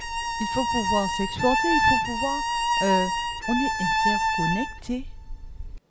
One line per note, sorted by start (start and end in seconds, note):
0.00 1.36 A#5
1.38 2.04 A5
2.04 3.41 A#5
3.42 4.78 A5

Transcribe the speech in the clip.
il faut pouvoir s'exporter, il faut pouvoir... euh, on est interconnecté.